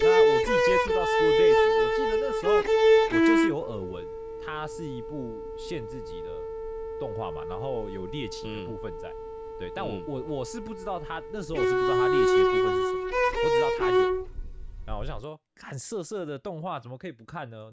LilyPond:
\new Staff \with { instrumentName = "violin" } { \time 4/4 \tempo 4 = 135 a'4 b'4 a'2~ | a'4. gis'8 a'4 e'4 | a'1~ | a'1~ |
a'1~ | a'1~ | a'2 fis'2~ | fis'4. b'8 ais'4 fis'4 | }